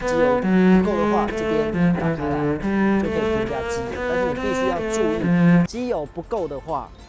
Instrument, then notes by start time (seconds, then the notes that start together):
cello
0.01 B3
0.42 F#3
0.84 G#3
1.30 A3
1.73 F3
2.00 E3
2.17 D3
2.62 G3
3.05 A3
3.47 A#3
3.95 B3
4.36 C4
4.76 A3
5.22 F3